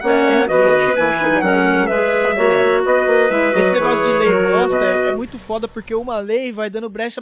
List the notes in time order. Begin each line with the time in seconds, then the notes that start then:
0.00 A#3 C#4 C#5 F#5
0.46 B3 F#4 B4 D#5
0.95 E3 E4 G#5
1.20 D#4
1.41 F#3 C#4 A#4 F#5
1.86 G#3 G#4 B4 E5
2.35 A#3 F#4 C#5
2.85 B3 B4 D#5
3.06 A#3
3.29 G#3 E4 E5
3.51 F#3 F#4 D#5
3.73 E3 G#4 C#5
4.22 F#3 F#4 A#4
4.67 B2 B4 D#5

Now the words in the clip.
É, é é a muito gente não chegar e não, não fazer merda. Esse negócio de lei bosta é, é muito foda porque uma lei vai dando brecha